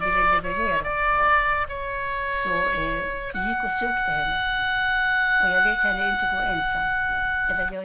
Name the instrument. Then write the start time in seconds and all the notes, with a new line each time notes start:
oboe
0.00 D5
0.43 C#5
0.83 D5
1.68 C#5
3.33 F#5